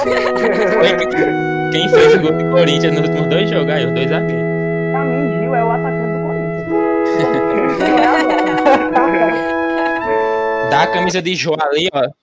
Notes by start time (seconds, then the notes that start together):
0.00 B3 F#4 D#5
1.10 D#3 F#5
2.20 E3 G#4 E5
6.66 E4 G#4 B4
7.79 D#4 F#4 F#5
8.88 E4 G#5
10.00 A3 C#5 A5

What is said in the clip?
Foi quem fez o gol do Corinthians nos últimos dois jogos, aí, os dois zagueiros. Pra mim, Gil é o atacante do Corinthians. Eu tô descobrindo que não é agora. Dá a camisa de Jô ali, ó.